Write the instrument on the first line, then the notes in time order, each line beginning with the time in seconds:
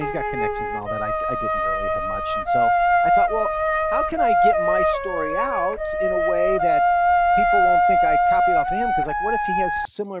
flute
0.00 G#4
0.84 D#5
2.45 F5
3.27 D#5
4.15 F5
4.52 D#5
4.93 C#5
5.76 D#5
6.58 F5
8.63 F#5
9.07 G#5